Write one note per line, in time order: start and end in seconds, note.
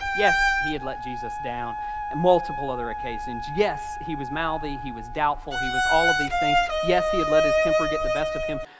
0.00 0.78 G5
0.78 5.50 G#5
5.50 6.29 F#5
6.30 6.69 F5
6.69 8.65 D#5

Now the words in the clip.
Yes, he had let Jesus down on multiple other occasions. Yes, he was mouthy, he was doubtful, he was all of these things. Yes, he had let his temper get the best of him.